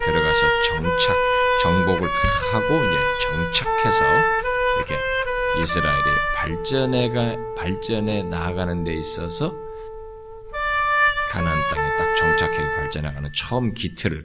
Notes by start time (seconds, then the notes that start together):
0.00 A#4
0.83 B4
2.01 C#5
2.41 B4
3.64 A4
4.43 B4
4.88 C5
5.25 B4
5.68 D5
6.49 A4
10.53 D5
11.36 C#5
11.75 A4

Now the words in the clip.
들어가서 정착 정복을 하고 이제 정착해서 이렇게 이스라엘이 발전해가 발전해 나아가는 데 있어서 가나안 땅에 딱 정착해 발전해가는 처음 기틀을